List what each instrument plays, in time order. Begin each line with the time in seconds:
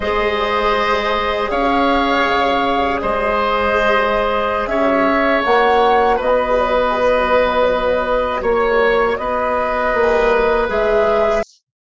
0.00 bassoon G#3, clarinet G#4, oboe C5, flute D#5
1.50 bassoon C#4, oboe C#5, flute F5
2.27 bassoon C#3
3.01 bassoon G#3, oboe C5, flute D#5
4.66 bassoon C#4, oboe C#5, flute E5
5.43 bassoon A#3, clarinet F#4, flute F#5
6.16 bassoon B3, oboe B4, flute D#5
8.41 bassoon A#3, oboe C#5, flute C#5
9.17 bassoon B3, oboe B4, flute D#5
9.94 bassoon A#3
10.68 bassoon G#3, clarinet G#4, flute E5